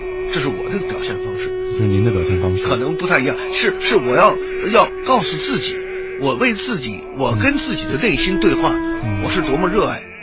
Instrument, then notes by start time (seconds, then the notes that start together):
viola
0.00 F#4
7.29 D#4
8.15 E4
9.02 D#4